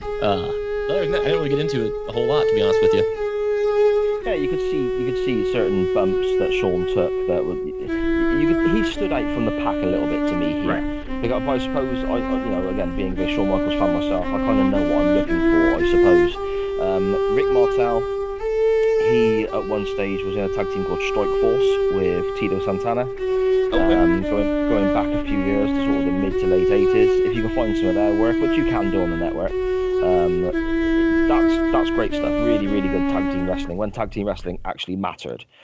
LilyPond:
\new Staff \with { instrumentName = "viola" } { \time 4/4 \tempo 4 = 57 gis'2 a'4 gis'4 | fis'2.~ fis'8 e'8~ | e'8 d'2 c'4.~ | c'8 d'4 c'8 d'8 e'8 f'8 g'8~ |
g'4. a'4 g'4.~ | g'2 fis'8 e'8 d'4 | cis'4 fis'4 e'2 | fis'4 e'4. d'8 cis'4 | }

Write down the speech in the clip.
uh, but other than that, I didn't really get into it a whole lot, to be honest with you. Yeah, you could see you could see certain bumps that Shawn took that would you, you could he stood out from the pack a little bit to me here. Right. Because, but I suppose I I- you know again being a big Shawn Michaels fan myself, I kind of know what I'm looking for. I suppose um, Rick Martel, he at one stage was in a tag team called Strike Force with Tito Santana. Okay. Um, going going back a few years to sort of the mid to late eighties. If you can find some of their work, which you can do on the network, um, that's that's great stuff. Really, really good tag team wrestling. When tag team wrestling actually mattered,